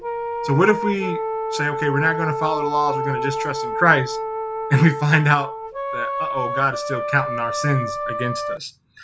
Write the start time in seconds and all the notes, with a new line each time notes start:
0.00 A#4
0.97 A4
5.72 C#5
6.70 D5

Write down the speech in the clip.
So, what if we say, okay, we're not going to follow the laws, we're going to just trust in Christ, and we find out that, oh, God is still counting our sins against us?